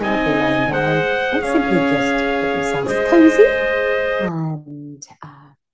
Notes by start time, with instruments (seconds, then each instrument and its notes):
0.00 double bass C4, viola D#4, clarinet D#5, trumpet G#5
0.70 double bass G#3, viola G#4, clarinet C5, trumpet F#5
1.41 double bass C#4, clarinet C#5, trumpet F5
2.86 double bass G#3, clarinet C5, trumpet D#5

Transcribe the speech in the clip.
up or lying down and simply just get yourself cozy. And uh,